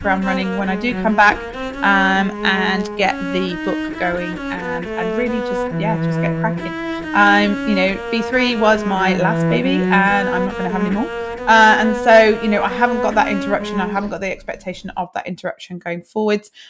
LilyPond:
\new Staff \with { instrumentName = "cello" } { \time 4/4 \tempo 4 = 137 cis'8 c'8 ais8 gis8 fis8 gis8 ais8 c'8 | cis'4 gis2 cis'4 | dis'4 e'8 dis'8 cis'8 b8 a4 | b4 e2 e'4 |
dis'4 cis'4 ais4 b8 ais8 | gis8 fis8 e4 fis4 b4 | ais8 gis8 ais4 b2 | ais4 b4 cis'4 gis4 | }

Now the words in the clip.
ground running when I do come back um, and get the book going and and really just yeah just get cracking. Um, you know, B three was my last baby, and I'm not going to have any more. Uh, and so, you know, I haven't got that interruption. I haven't got the expectation of that interruption going forwards.